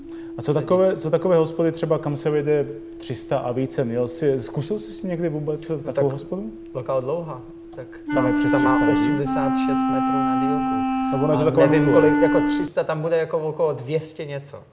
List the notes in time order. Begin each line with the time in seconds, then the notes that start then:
0.00 E4
8.06 D4
9.22 C4
11.53 D4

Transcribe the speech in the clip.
A co takové, co takové hospody třeba, kam se vede 300 a více? Měl jsi, zkusil jsi si někdy vůbec takovou tak- hospodu? Lokál dlouhá. Tak Tam má, je přes tam má 300 lidí? 86 metrů na dílku. No, ono je to A taková nevím nudle. kolik, jako 300, tam bude jako okolo 200 něco.